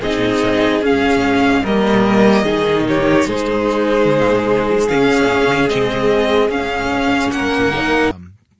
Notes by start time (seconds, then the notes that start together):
0.00 C4 D#4 G#4 D#5
0.81 C#4 F5
1.62 G3 A#3 A#4 D#5
2.43 D#3 D#4 G#4
2.87 G4 C#5
3.26 G#3 G#4 C5
4.88 C#4 F5
5.68 G#3 C4 D#5
6.49 C#4 F5
7.30 A#3 A#4 F#5
7.73 D#4